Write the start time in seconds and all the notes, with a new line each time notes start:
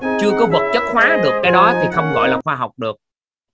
0.00 C4 D#4 G#4 G#5
0.29 F#5
0.49 C#4 E4 E5
0.77 A#4
0.95 G#3 G#4 C5 D#5
1.45 F3 F4 G#5
1.71 D#4
1.90 A#3 C#4 A#4 F#5
2.18 C4 D#4